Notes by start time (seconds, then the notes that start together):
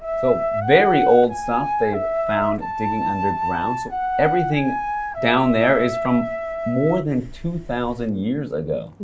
0.00 E5
0.60 F#5
1.28 G#5
1.92 E5
2.60 A5
3.88 F#5
4.51 G#5
5.13 E5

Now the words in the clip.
So, very old stuff they've found digging underground. So, everything down there is from more than 2,000 years ago.